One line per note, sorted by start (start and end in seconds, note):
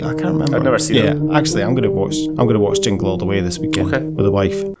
0.01 0.90 D#3
0.92 1.19 D3
1.19 1.49 D#3
1.50 1.79 F3
1.79 2.07 G3
2.07 2.36 D#3
2.38 2.67 G#3
2.67 2.97 G3
2.98 3.55 F3
3.55 4.14 D#3
4.17 4.74 G3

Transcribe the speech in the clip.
I can't remember. I've never seen yeah, it. actually, I'm gonna watch. I'm gonna watch Jingle All the Way this weekend Okay. with the wife.